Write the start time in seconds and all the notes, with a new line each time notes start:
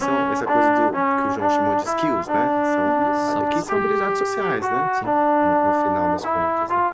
0.00 C#4
0.48 D4
0.93 C#4
1.39 D4
1.85 E4
2.27 D4
3.68 G4
4.61 F#4
5.05 D4
6.23 E4
6.69 F4